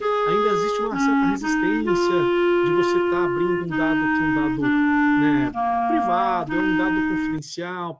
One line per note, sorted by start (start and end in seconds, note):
0.00 0.91 G#4
0.91 1.37 C#4
1.41 1.84 D#4
1.84 3.68 F4
3.68 4.59 D#4
4.59 5.51 D4
5.53 6.45 A#3
6.47 7.38 D#4